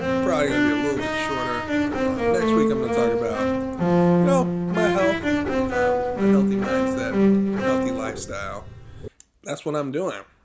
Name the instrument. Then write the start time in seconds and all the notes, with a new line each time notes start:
double bass
0.00 C4
0.50 D4
0.99 D#4
1.68 D4
1.93 C4
2.17 A#3
2.40 A3
2.86 A#3
3.33 C4
3.79 F3
4.74 F4
4.98 E4
5.22 D4
5.48 C4
5.70 B3
6.16 G3
6.64 C4
7.11 G3
7.59 C4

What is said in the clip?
probably going to be a little bit shorter. Uh, next week, I'm going to talk about, you know, my health, um, the healthy mindset, healthy lifestyle. That's what I'm doing.